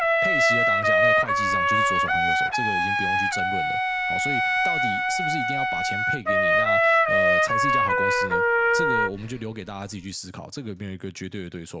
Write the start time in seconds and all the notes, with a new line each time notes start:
0.00 E5
0.82 D#5
1.27 C#5
2.07 F#5
2.51 G#5
3.31 F#5
6.25 D#5
6.65 E5
7.06 D#5
7.48 C#5
7.88 B4
8.30 A#4